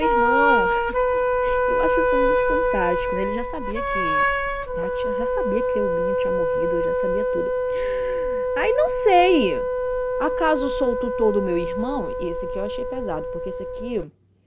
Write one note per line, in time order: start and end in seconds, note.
0.00 0.93 A#4
0.93 3.74 B4
3.74 4.66 C#5
4.66 14.03 B4